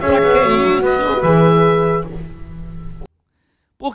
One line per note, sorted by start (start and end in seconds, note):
0.00 0.22 C#4
0.00 0.42 G#4
0.00 0.82 C#5
0.00 0.82 E5
0.23 0.43 B3
0.42 0.63 A3
0.42 1.03 F#4
0.63 0.81 F#3
0.81 1.22 B3
0.81 2.04 B4
0.81 1.22 D#5
1.05 1.14 G#4
1.14 1.24 F#4
1.22 2.04 E3
1.22 2.06 G#4
1.22 2.03 E5